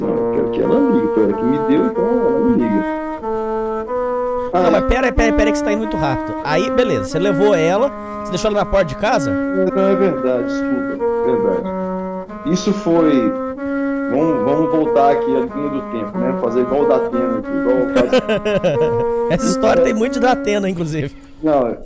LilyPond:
\new Staff \with { instrumentName = "bassoon" } { \time 4/4 \tempo 4 = 93 ais,4 ais4 a4 ais4 | dis'4 a4 b4 c'4 | d'4 dis'4 c'4 cis'4 | gis2 cis'4 c'4 |
cis'4 ais4 fis4 gis4 | c'4 cis'4 b4 ais4 | gis4 fis8 gis8 ais8 c'8 cis'4 | gis4 ais4 c'4 cis'4 | }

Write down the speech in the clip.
não. Eu quero que ela ligue. Foi ela que me deu, então ela me liga. Aí, não, mas pera, pera, pera que você tá indo muito rápido. Aí, beleza, você levou ela, você deixou ela na porta de casa? Não, é verdade, desculpa, verdade. Isso foi Vamos, vamos voltar aqui a linha do tempo, né? Fazer igual o da Atena aqui. Igual Essa história tem muito de da Atena, inclusive. Não,